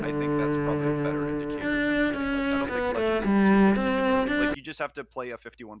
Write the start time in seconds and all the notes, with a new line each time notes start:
0.00 D3
1.60 D4
2.13 C#4
2.68 B3
2.95 A3
3.24 G3
3.75 C4
4.27 D4